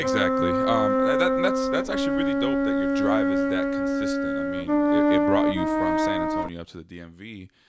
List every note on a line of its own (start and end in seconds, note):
0.00 1.85 C4
1.88 4.65 C#4
4.66 5.55 D4
5.55 6.47 D#4